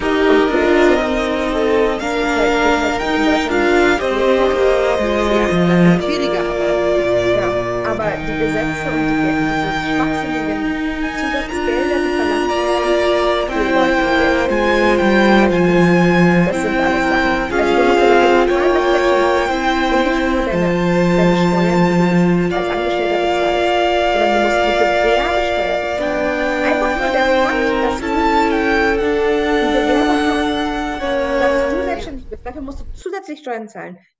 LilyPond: <<
  \new Staff \with { instrumentName = "violin" } { \time 4/4 \tempo 4 = 60 dis''2 f''4 g''8 f''8 | dis''2 d''2 | g''2. gis''8 ais''8~ | ais''4. g''4 gis''8 g''8 gis''8~ |
gis''8 g''4 f''4 g''4.~ | g''8 a''2 f''4.~ | f''2 g''2 | a''8 g''8 fis''2. | }
  \new Staff \with { instrumentName = "violin" } { \time 4/4 ais'4. a'8 ais'2 | c''2 ais'2~ | ais'1~ | ais'8 d''4 c''2~ c''8~ |
c''4 ais'8 gis'4 cis''4 c''8~ | c''2~ c''8 d''4.~ | d''2. c''8 ais'8 | a'2. cis''4 | }
  \new Staff \with { instrumentName = "viola" } { \time 4/4 g'8 f'8 dis'4 d'4 dis'8 f'8 | g'4 f'2. | dis'2.~ dis'8 f'8~ | f'4. e'4 f'4.~ |
f'8 e'4 f'2 e'8~ | e'8 f'2.~ f'8~ | f'2 d'4 dis'4 | e'4 d'2 cis'4 | }
  \new Staff \with { instrumentName = "cello" } { \time 4/4 dis'8 d'8 c'4 ais4 dis'8 d'8 | c'8 ais8 gis8 f8 ais4 ais,4 | dis2~ dis8 dis'4 d'8~ | d'8 ais4 c'8 ais8 gis8 g8 f8~ |
f8 c'4 cis'8 c'8 ais4 c'8~ | c'8 f2 ais4.~ | ais2 b4 c'4 | cis'4 d'2 ais4 | }
>>